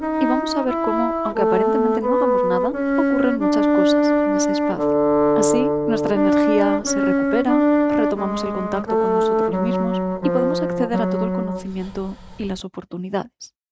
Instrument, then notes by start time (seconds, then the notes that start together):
bassoon
0.00 D#4
0.67 E4
1.34 A3
2.01 B3
2.72 C#4
3.39 D4
4.76 D3
6.13 D4
6.84 C#4
7.46 D4
8.16 G#3
8.86 A3
9.51 F#3
10.21 F3
10.92 F#3